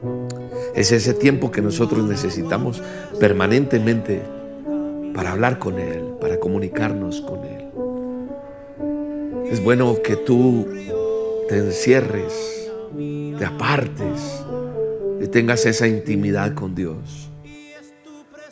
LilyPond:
\new Staff \with { instrumentName = "tuba" } { \time 4/4 \tempo 4 = 116 b,4 b8 ais8 gis8 fis8 e8 dis8 | cis8 e8 fis4 gis4 cis'4~ | cis'4 d'4 fis4 b4 | a4 d'4 cis'4 b4 |
cis'4 d'4 b4 a4 | g4 a2.~ | a4 d2 d'8 cis'8 | b8 a8 g4 a4 d4 | }